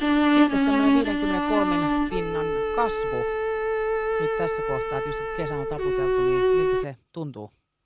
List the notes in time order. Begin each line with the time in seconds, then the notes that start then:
0.00 D4
0.49 C#4
1.04 D4
2.10 A4
5.78 F#4